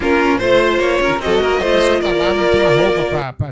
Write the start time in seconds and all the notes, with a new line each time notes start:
0.00 A#3 C#4 F4 A#4
0.38 A3 F4 C5
0.79 A#3 C#5
1.00 C#4 A#4
1.19 C4 F#4 D#5
1.25 A4
1.41 A#3 A#4
1.60 A3 F4 C5
2.00 A#3 A#4 D5